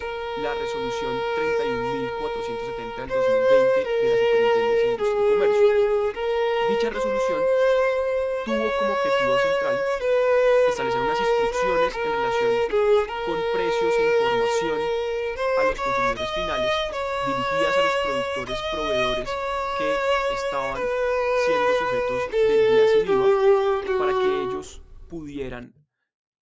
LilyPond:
\new Staff \with { instrumentName = "violin" } { \time 4/4 \tempo 4 = 78 ais'1 | c''4 ais'4. gis'4. | ais'4 c''2 cis''4~ | cis''4 b'4 ais'4 b'8 ais'8~ |
ais'8 gis'8 ais'2. | c''8 cis''8 dis''4 cis''2 | dis''4 cis''2 b'4~ | b'4 a'4 g'4 fis'4 | }